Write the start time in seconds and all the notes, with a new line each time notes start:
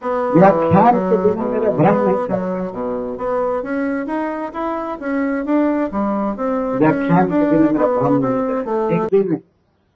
0.01 B3
0.45 E3
0.91 F#3
1.36 B2
1.83 B3
2.27 F#3
2.72 B2
3.17 B3
3.62 C#4
4.06 D#4
4.53 E4
4.99 C#4
5.45 D4
5.91 G3
6.36 C4
6.82 C#4
7.29 D4
7.76 B3
8.20 C4
8.64 A3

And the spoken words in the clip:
व्याख्यान के बिना मेरा भ्रम नहीं जाएगा। व्याख्यान के बिना मेरा भ्रम नहीं जाएगा। एक दिन